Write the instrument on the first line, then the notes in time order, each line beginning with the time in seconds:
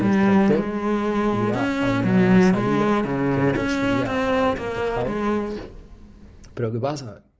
cello
0.00 G3
0.55 G#3
1.54 C#4
2.03 F#3
2.53 G#3
3.04 C#3
3.56 C#4
4.06 C4
4.57 A#3
5.05 G#3